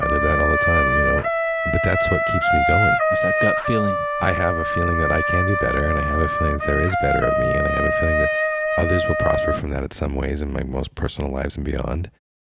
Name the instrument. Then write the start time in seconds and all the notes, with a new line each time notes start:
trumpet
0.00 D5
1.23 E5
2.41 F5
2.99 D#5
3.64 D5
6.59 D#5
6.91 F5
7.21 D#5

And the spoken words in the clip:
I live that all the time, you know, but that's what keeps me going. it's that gut feeling. I have a feeling that I can do better, and I have a feeling that there is better of me, and I have a feeling that others will prosper from that in some ways in my most personal lives and beyond.